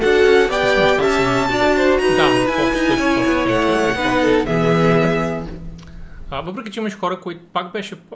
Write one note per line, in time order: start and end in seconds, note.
0.00 0.23 D4
0.00 0.49 F#4
0.00 0.50 A4
0.00 0.50 F#5
0.23 0.48 C#4
0.49 0.98 B3
0.49 1.48 G4
0.49 0.99 D5
0.49 1.01 G5
0.99 1.49 C#4
0.99 1.49 E5
0.99 1.98 A5
1.48 1.99 D4
1.48 2.46 F#4
1.48 1.75 D5
1.76 2.00 C5
1.98 2.48 D#4
1.98 2.98 B4
1.98 2.46 A#5
2.46 3.94 E4
2.46 2.73 E4
2.46 3.46 G#5
2.74 2.97 D#4
2.97 3.22 C#4
2.97 3.97 C#5
3.26 3.48 B3
3.48 3.95 A3
3.48 4.45 F#5
3.95 4.44 B3
3.95 4.46 D#4
3.95 4.21 B4
4.21 4.46 A4
4.45 5.46 E3
4.45 5.45 B3
4.45 5.46 G#4
4.45 5.45 E5